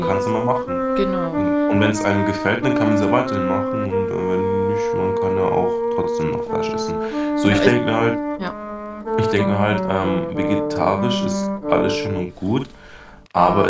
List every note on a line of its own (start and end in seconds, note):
0.00 0.65 B3
0.65 1.30 C4
1.31 1.92 D4
1.92 2.57 D#4
2.60 3.24 D4
3.24 3.88 C4
3.89 6.46 A#3
6.46 7.10 A3
7.10 8.39 D4
8.41 9.04 G#3
9.04 9.35 A3
9.35 9.67 G3
9.69 10.00 F#3
10.00 10.32 E3
10.32 10.95 D3
10.95 11.60 G3
11.60 12.25 D3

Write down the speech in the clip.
Nee, kann es immer machen. genau. Und wenn es einem gefällt, dann kann man es ja weiterhin machen und äh, wenn nicht, man kann ja auch trotzdem noch Fleisch essen. So, Genau. ich denke mir halt, ja, ich denke mir halt, ähm, vegetarisch ist alles schön und gut, aber